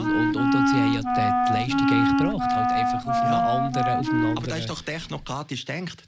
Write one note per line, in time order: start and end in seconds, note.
0.00 0.33 D#4
0.33 0.99 C#4
1.01 1.66 B3
1.66 2.33 C#4
2.35 3.02 B3
3.04 3.70 A#3
3.70 4.02 B3
4.02 4.35 D#4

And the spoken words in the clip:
Und, und, und, sie haben ja die, die Leistung eigentlich gebracht, halt einfach auf einem anderen, auf einem anderen... Aber das ist doch technokratisch denkt.